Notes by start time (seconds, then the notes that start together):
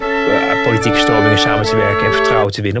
0.00 C#4 A4 E5 A5
0.80 D4 D5 F#5
1.62 A3 C#5 E5
2.07 G4